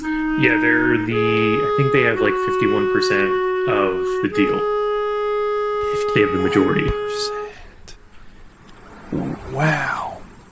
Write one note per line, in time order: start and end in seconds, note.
0.00 1.07 D#4
1.10 2.13 G#4
2.13 4.28 F#4
4.30 7.51 G#4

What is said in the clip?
Yeah, they're the. I think they have like 51% of the deal. They have the majority. Wow.